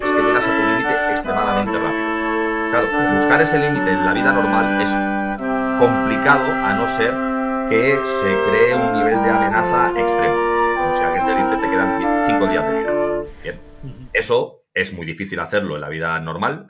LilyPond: <<
  \new Staff \with { instrumentName = "flute" } { \time 4/4 \tempo 4 = 145 d''4 e''4 fis''4 e''8 d''8 | cis''2. fis''4~ | fis''4 a''4 g''2~ | g''4 e''2.~ |
e''1~ | e''4 f''4 g''4 a''4 | f''4 ais''4 g''2 | a''8 g''8 f''4 e''4 d''4 | }
  \new Staff \with { instrumentName = "oboe" } { \time 4/4 a'2. b'4 | a'1~ | a'2 b'2~ | b'4 g'2.~ |
g'2. c''4~ | c''2 ais'4 a'4 | d''2. c''8 ais'8 | a'1 | }
  \new Staff \with { instrumentName = "clarinet" } { \time 4/4 fis'4 e'4 d'4 b4 | e'2. d'4~ | d'1~ | d'4 c'2.~ |
c'2. g'4~ | g'4 c'8 d'8 e'4 f'4~ | f'2. e'4~ | e'4. d'4 cis'8 f'4 | }
  \new Staff \with { instrumentName = "bassoon" } { \time 4/4 d'4 cis'4 d'4 gis4 | a2. d4~ | d4 fis4 g2~ | g4 c2.~ |
c4 c'2. | ais4 a4 g4 f4 | ais2 b4 c'4 | cis'4 d'4 a4 d4 | }
>>